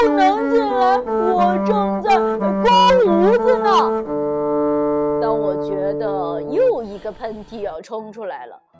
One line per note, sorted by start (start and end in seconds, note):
0.00 0.34 D4
0.34 0.67 C#4
0.67 1.01 B3
1.05 1.35 A3
1.35 2.03 G3
2.05 2.38 A3
2.38 2.68 G3
2.68 3.02 F#3
3.05 3.36 G3
3.36 4.03 A3
4.04 6.74 D3